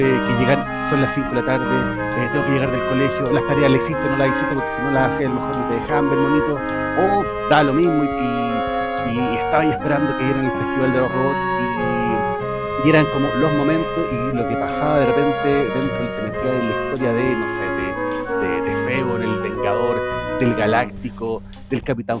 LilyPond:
<<
  \new Staff \with { instrumentName = "flute" } { \time 4/4 \tempo 4 = 92 dis''2. c''8 cis''8 | dis''4 cis''4 c''4 ais'4 | gis'4 cis''4 dis''2 | f''2 fis''4 gis''4~ |
gis''4 ais''4 gis''4 dis''4~ | dis''2 f''2 | dis''2 cis''2~ | cis''2 dis''2 | }
  \new Staff \with { instrumentName = "oboe" } { \time 4/4 ais'4 gis'4 ais'4 gis'4 | c''4 ais'4 gis'4 g'4 | dis'4 ais'4 gis'4 c''4 | cis''2. dis''4 |
cis''2. c''4~ | c''2 cis''2~ | cis''4 c''4 gis'2 | fis'8 gis'8 ais'4 b'2 | }
  \new Staff \with { instrumentName = "clarinet" } { \time 4/4 dis'8 ais8 c'8. cis'16 dis'4. f'8 | fis'4 f'4 dis'4. cis'8 | c'4 f'4 dis'4 gis'4~ | gis'2 ais'4 dis'4 |
f'4 fis'4 gis'2~ | gis'2. ais'4~ | ais'4 gis'8 fis'8 f'4. dis'8 | cis'4 fis'2 dis'4 | }
  \new Staff \with { instrumentName = "bassoon" } { \time 4/4 g4 gis4. g8 gis4~ | gis4 ais4 c'8 cis'8 dis'8 dis8 | gis4 ais4 c'4 gis4 | cis'4 c'4 ais4 c'4 |
cis'4 fis4 f8 fis8 gis4~ | gis2 cis'8 c'8 ais8 gis8 | fis4 gis4 cis4 cis'8 b8 | ais4 fis4 b4. gis8 | }
>>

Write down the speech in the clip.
eh, que llegan, son las 5 de la tarde, tengo que llegar del colegio, las tareas las hiciste o no las hiciste, porque si no las hacías a lo mejor no te dejaban ver monito, o da lo mismo y, y estaba ahí esperando que dieran el Festival de los Robots y, eran como los momentos y lo que pasaba de repente dentro, te metía en la historia de, no sé, de, de, de Febo, en el Vengador, del Galáctico, del Capitán